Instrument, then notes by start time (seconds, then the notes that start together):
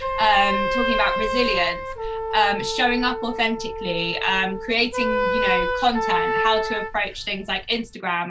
oboe
0.00 C5
1.95 A4
4.92 B4
5.94 A4